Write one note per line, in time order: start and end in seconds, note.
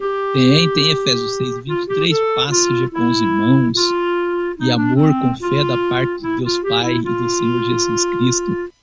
0.00 1.63 G4
1.66 1.87 F4
1.87 2.07 G4
2.08 2.48 A4
2.48 2.89 F4
2.91 3.73 E4
3.73 4.55 F4
4.56 4.75 D#4
4.75 4.94 D4
4.94 5.36 C4
5.40 6.20 F4
6.20 6.41 E4
6.43 6.63 F4
6.63 6.81 G4
6.81 7.02 E4
7.03 8.68 F4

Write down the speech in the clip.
Tem, tem Efésios 6, 23, paz seja com os irmãos e amor com fé da parte de Deus Pai e do Senhor Jesus Cristo.